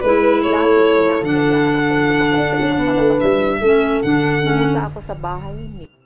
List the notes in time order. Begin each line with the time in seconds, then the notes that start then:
0.00 G#3 E4 B4
0.42 A3 A4 C#5
1.21 D3 D4 F#5
2.37 D4
2.60 C#4
2.76 B3 B4
2.98 A3
3.20 G3 E5
3.60 A3 C#4 A4
4.02 D3 D4 F#5
4.41 C#4